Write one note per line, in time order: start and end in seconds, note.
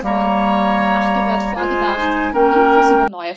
0.00 1.56 G3
0.00 1.54 A#3
0.00 1.56 C#5
0.00 1.55 A#5
1.55 2.33 G#3
1.55 1.94 F4
1.55 2.33 C5
1.55 2.32 G#5
1.97 2.32 D#4
2.32 3.08 A#3
2.32 3.08 C#4
2.32 3.08 A#4
2.32 3.08 G5